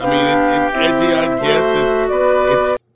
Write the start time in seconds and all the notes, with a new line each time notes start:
0.00 B3 D4 G4 F5
0.71 C4 E4 E5
1.36 A3 F#4 C5
2.08 B3 B4 D5